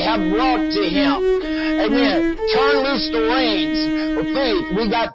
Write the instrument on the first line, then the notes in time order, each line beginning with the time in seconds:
viola
0.00 D#4
0.92 C#4
1.15 F#4
1.42 D#4
1.88 C#4
2.11 E4
2.38 A4
2.84 D#4